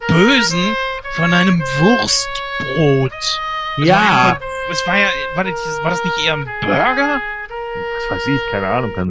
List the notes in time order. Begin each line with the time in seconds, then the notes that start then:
0.00 A#4
0.50 C5
1.03 C#5
1.59 C5
2.06 C#5
3.10 D#5
3.87 C#5
4.40 C5
5.44 A#4
6.45 G#4
7.49 A#4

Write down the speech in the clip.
Bösen von einem Wurstbrot. Ja es war ja, war das, war das nicht eher ein Burger? was weiß ich, keine Ahnung, kann